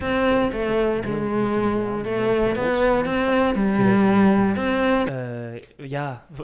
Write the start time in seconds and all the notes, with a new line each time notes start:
0.00 C4
0.52 A3
1.04 G#3
2.05 A3
2.55 B3
3.05 C4
3.55 G3
4.56 C4